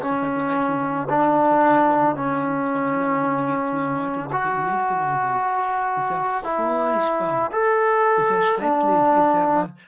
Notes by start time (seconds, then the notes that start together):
0.00 C#4
1.09 D4
2.15 C#4
4.31 F#4
6.43 E4
7.51 A4
8.59 D4